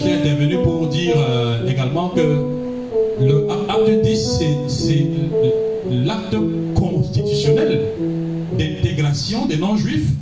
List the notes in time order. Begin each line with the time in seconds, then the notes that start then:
0.00 D4
0.51 B3
1.05 A#3
1.60 F#3
2.13 B3
2.90 A3
3.15 G#3
3.72 A3
4.24 B3
4.79 E3
5.30 A3
5.82 F#3
6.35 E3
6.91 F#3
7.17 G#3
7.43 A3
7.95 E3
8.50 F#3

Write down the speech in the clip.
j'étais intervenu pour dire euh, également que le acte 10, c'est l'acte constitutionnel d'intégration des non-juifs